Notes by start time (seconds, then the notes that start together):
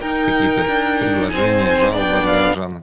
0.00 D#4 A#4 G5
0.67 D4
1.28 C4 G#5
1.34 C5
1.91 B3 D4 D5 G5
2.26 F5